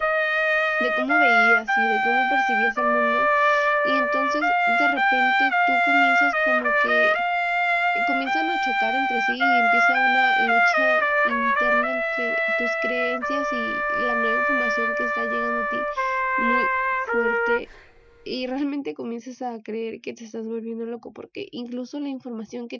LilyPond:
\new Staff \with { instrumentName = "trumpet" } { \time 4/4 \tempo 4 = 109 dis''2 f''4 g''4~ | g''4 d''2. | f''4 g''4 f''4. dis''8 | d''8 dis''8 f''2 g''4~ |
g''4 f''4 g''4 f''8 dis''8 | d''8 cis''8 d''8 e''2~ e''8 | d''1~ | d''4 c''2 ais'4 | }